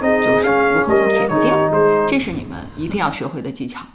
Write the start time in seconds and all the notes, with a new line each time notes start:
0.00 C4 D#4 G#4 D#5
0.43 C#4 F5
0.87 G3 A#4 D#5
1.10 A#3
1.28 D#3 D#4 G#4 C#5
1.49 G4
1.70 G#3 G#4 C5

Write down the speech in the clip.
就是如何写邮件，这是你们一定要学会的技巧。